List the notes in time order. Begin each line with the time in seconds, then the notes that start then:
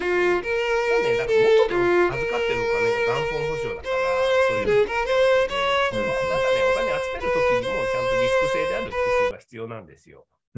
0.00 F4
0.42 A#4
1.26 A4
1.69 F4
2.11 A#4
3.84 C5
4.65 G#4
4.87 A#4
5.05 C5
5.49 C#5
5.91 C5
7.20 B4
7.61 C5
8.91 B4